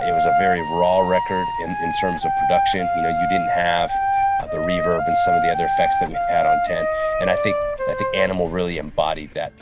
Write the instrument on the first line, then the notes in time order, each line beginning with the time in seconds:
flute
0.00 F5
0.56 A#5
1.63 G#5
2.20 G5
2.77 F5
3.87 G5
4.45 D#5
4.98 F5
5.52 G5
6.13 F5
6.66 D#5
7.21 D5
7.77 C5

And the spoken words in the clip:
it was a very raw record in, in terms of production. You know, you didn't have uh, the reverb and some of the other effects that we had on Ten, and I think I think Animal really embodied that